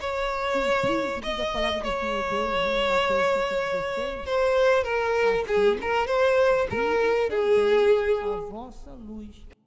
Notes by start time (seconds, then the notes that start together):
0.00 C#5
1.23 D#5
1.83 C#5
4.25 C5
4.83 A#4
5.47 G#4
5.81 A#4
6.06 C5
6.70 A#4
7.29 G#4